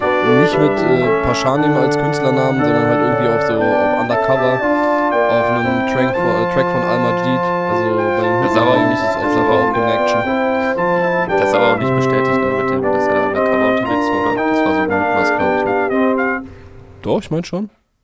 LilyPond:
<<
  \new Staff \with { instrumentName = "trumpet" } { \time 4/4 \tempo 4 = 117 d''4 e''2 fis''4~ | fis''2. g''4 | a''2 g''2 | a''2.~ a''8 g''8 |
a''2. g''4~ | g''4 a''4 g''8 f''8 e''4~ | e''4 d''4 dis''4 ais''4 | g''4 f''4 g''8 f''8 dis''8 f''8 | }
  \new Staff \with { instrumentName = "horn" } { \time 4/4 fis'4 b'8 g'8 a'2~ | a'4 d''2. | e''4 d''2 c''4~ | c''1~ |
c''4 e''4 a'4 d''4 | c''2 b'4 g'4~ | g'2. ais'4~ | ais'4. gis'8 g'2 | }
  \new Staff \with { instrumentName = "trombone" } { \time 4/4 d'2 cis'4 d'4~ | d'4 a'2 d'4 | a'8 g'8 f'2 e'4 | f'1~ |
f'4 e'4 f'2 | e'4 f'8 e'8 d'4 c'4~ | c'4 d'4 c'4 f'4 | dis'4 d'2 c'4 | }
  \new Staff \with { instrumentName = "tuba" } { \time 4/4 b8 a8 g8 e8 a4 d4~ | d4 d'4 cis'4 b4 | cis'4 d'4 ais4 c'4 | f2. f'4~ |
f'8 e'8 d'8 cis'8 d'8 c'8 ais8 b8 | c'4 f4 g4 c4 | c'4 b4 c'4 d'4 | dis'4 ais4 b4 c'4 | }
>>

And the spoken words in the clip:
nicht mit äh, Paschanim als Künstlernamen, sondern halt irgendwie auf so auf Undercover auf einem Track von, äh, Track von Al Majid, also bei den Hutmacher-Jungs ist auf jeden Fall auch Connection. Das ist aber auch nicht bestätigt, ne, mit dem, dass er da undercover unterwegs war, oder? Das war so gemutmaßt, glaube ich, ne? Doch, ich meine schon.